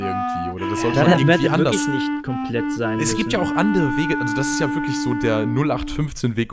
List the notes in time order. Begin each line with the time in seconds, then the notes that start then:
0.00 B3
0.58 E4
1.67 D4
2.23 C4
2.53 D4
2.79 E4
3.33 D4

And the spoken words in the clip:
irgendwie. Oder das sollte Das man irgendwie wirklich anders. nicht komplett sein Es müssen. gibt ja auch andere Wege, also das ist ja wirklich so der 0815-Weg,